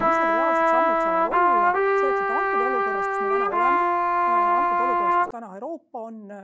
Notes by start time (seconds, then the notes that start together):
0.00 E4
1.31 F4
1.74 G4
3.51 F4